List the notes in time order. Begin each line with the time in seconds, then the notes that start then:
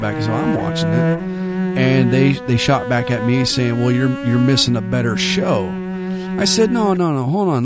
0.00 D#3
0.61 E3
1.18 F#3
2.33 B3
3.50 C#4
4.64 F#3